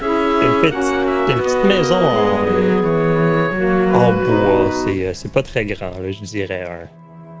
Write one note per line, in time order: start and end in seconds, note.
0.00 0.67 C#4
0.00 0.69 E4
0.00 0.71 G#4
0.00 0.70 E5
0.67 1.37 A#3
0.67 1.38 C#4
0.67 2.13 F#4
0.67 1.06 F#5
1.06 1.41 E5
1.37 1.72 B3
1.37 3.50 B3
1.44 2.83 D#5
1.77 2.10 A#3
2.10 2.45 G#3
2.10 3.54 G#4
2.49 2.83 F#3
2.83 3.50 E3
2.83 3.88 C#5
3.50 4.21 F#3
3.50 4.24 A#3
3.56 4.97 F#4
3.88 4.94 B4
4.24 4.95 B2
4.24 4.95 D#4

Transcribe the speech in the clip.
une, petite, maison en, euh, bois. C'est euh, c'est pas très grand, je dirais un.